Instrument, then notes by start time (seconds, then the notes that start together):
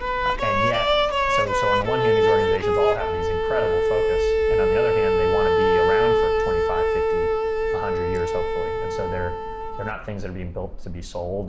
violin
0.00 B4
0.39 C#5
0.73 D5
1.11 C#5
1.46 B4
1.84 A4
2.60 G#4
2.98 A4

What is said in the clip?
Uh, and yet, so, so on the one hand, these organizations all have these incredible focus, and on the other hand, they want to be around for 25, 50, 100 years, hopefully. And so they're they're not things that are being built to be sold.